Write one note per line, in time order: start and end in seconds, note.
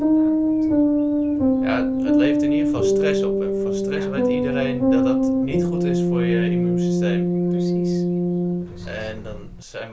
0.00 0.69 D#4
0.70 1.39 D4
1.39 2.05 C4
2.05 2.74 D4
2.78 4.15 G3
4.15 4.79 B3
4.79 5.48 C4
5.52 8.62 F3